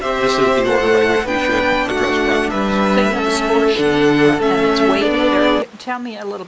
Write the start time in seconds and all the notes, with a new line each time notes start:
0.00 C4 G4 C5 E5
0.63 A3 A4 F#5
1.24 B3 D4 B4 G5
1.88 A3 F#4 F#5
2.49 G3 B4 E5
3.11 A3 C#4 A4
3.75 D3 D4 F#5
4.38 A3 C#4 E5
4.99 B3 D4 D5
5.33 G#4